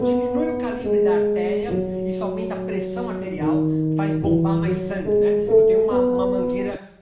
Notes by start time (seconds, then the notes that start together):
0.00 B3
0.84 G#3
1.70 F#3
3.38 D#3
4.23 E3
4.65 F#3
5.05 G#3
5.48 A3
5.90 B3